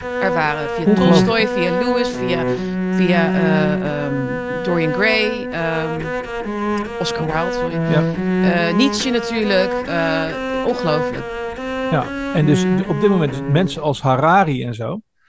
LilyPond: \new Staff \with { instrumentName = "cello" } { \time 4/4 \tempo 4 = 140 b4 ais4 fis4 b4~ | b4 b,4 fis2~ | fis4 b2.~ | b4 ais4 b8 ais8 gis4 |
ais4 b4 e4 fis4 | gis4 ais4 b4 cis'4 | c'4 b4 ais4 c'4 | cis'4 fis4 gis4 cis4 | }